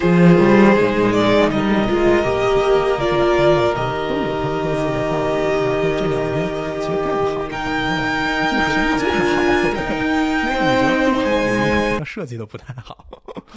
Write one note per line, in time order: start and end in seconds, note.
0.00 0.39 F3
0.00 0.73 F4
0.00 1.50 G#4
0.00 1.11 C5
0.39 0.75 G3
0.75 1.50 G#3
0.75 1.88 D#4
1.11 1.49 D5
1.51 1.89 G3
1.51 6.74 A#4
1.51 2.99 D#5
1.88 2.25 G#3
1.88 2.23 F4
2.23 3.75 A#3
2.23 2.98 G4
2.99 3.75 F4
2.99 3.74 D5
3.75 8.25 D#3
3.75 7.50 G4
3.75 7.50 D#5
6.74 7.49 G4
7.50 9.00 D#4
7.50 10.51 A#4
7.50 8.99 G5
8.25 8.97 D#4
8.97 9.72 D4
8.97 9.75 F4
8.97 9.74 G#5
9.74 10.49 D#4
9.74 11.99 D#4
9.74 11.24 G5
10.52 11.24 C4
10.52 11.99 C5
11.24 11.99 G#3
11.24 11.99 G#5